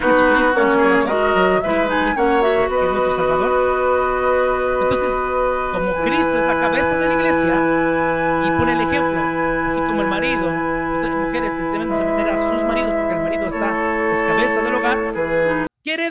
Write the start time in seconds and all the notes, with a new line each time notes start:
0.00 B3 D#4 F#4 B4
0.54 A#3 C#4 C#5
0.77 G#4
1.06 G#3 F#4 A#4 D#5
1.34 F#3
1.61 G#3 E4 B4 E5
1.86 D#4 G#5
2.15 A#3 C#4 C#5 F#5
2.41 F#4 E5
2.68 B3 B4
2.74 D#5
5.81 B4
5.93 E3 E4 G#5
11.88 G#3 E5
13.50 A3 A4 C#5
15.13 E3 G#4 B4
15.44 D#4